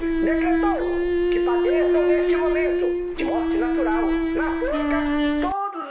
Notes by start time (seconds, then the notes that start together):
0.00 E4
0.78 F4
3.17 E4
4.72 D4